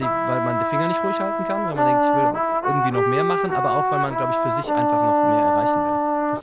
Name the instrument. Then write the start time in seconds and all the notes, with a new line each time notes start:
trombone
0.01 E4
1.75 D4
2.34 E4
2.63 F#4
2.93 G4
3.50 F#4
4.09 E4
4.65 D4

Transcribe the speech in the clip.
die, weil man die Finger nicht ruhig halten kann, weil man denkt, ich will irgendwie noch mehr machen, aber auch, weil man, glaube ich, für sich einfach noch mehr erreichen will. Das ist